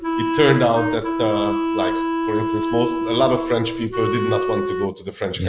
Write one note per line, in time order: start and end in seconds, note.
0.00 0.72 E4
0.72 0.96 D#4
1.02 3.89 E4
3.89 4.88 F#4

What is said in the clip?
it turned out that, uh, like for instance, most a lot of French people did not want to go to the French yeah.